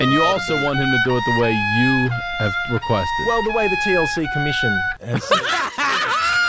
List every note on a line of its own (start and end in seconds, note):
0.00 0.35 D#5
0.35 0.70 F5
0.73 1.08 F#5
1.08 1.42 A#5
1.42 2.10 G#5
2.10 2.80 F5
2.81 3.48 A#5
3.48 4.19 G#5
4.24 4.94 F#5